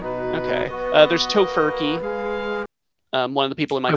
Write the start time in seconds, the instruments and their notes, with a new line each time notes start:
0.00 cello B2, trombone D#4, horn F#4, oboe B4
0.66 cello B3, trombone F#4, horn B4, oboe D#5
1.37 cello A#3
2.00 cello G#3, trombone G#4, oboe F5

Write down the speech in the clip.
Okay. Uh, there's tofurkey. Um, one of the people in my Oh.